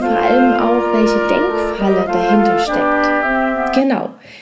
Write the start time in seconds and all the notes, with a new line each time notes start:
0.00 A3 F4 C5 F5
0.58 A#3 A#4 D5
1.46 A3
1.77 G3 G4 D#5
2.05 A3 F4 C5 F5
2.37 A4
2.65 B3 D4 G4 D5
3.22 C4 E5
3.53 B3